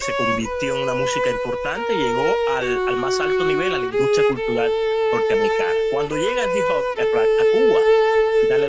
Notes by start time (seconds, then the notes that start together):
0.00 C#5
0.43 B4
1.74 A#4
2.61 F#4
3.91 G#4
4.35 A4
6.10 B4
6.95 A4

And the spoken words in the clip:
se convirtió en una música importante y llegó al, al, más alto nivel, a la industria cultural norteamericana. Cuando llega el hip hop a Cuba, finales de